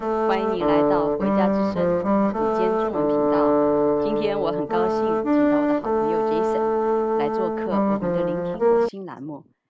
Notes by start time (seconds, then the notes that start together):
0.00 A3
0.59 D3
1.19 G3
1.74 F3
2.03 G3
2.32 A3
2.91 D3
4.68 A3
5.23 D4
5.83 A3
7.69 G3
8.00 F3
8.58 A#3